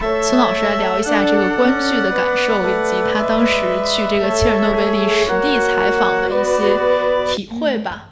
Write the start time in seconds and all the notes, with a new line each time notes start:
0.00 A3 A4 C#5 E5
1.04 D4 D5 F#5
1.57 C#4
2.11 B3 B4
2.61 A3
3.17 G#3 E5
4.20 A3 A4 C#5
4.74 G#4
5.27 A#3 F#4 F#5
6.29 B3 B4 D5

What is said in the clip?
孙老师来聊一下这个观剧的感受，以及他当时去这个切尔诺贝利实地采访的一些体会吧。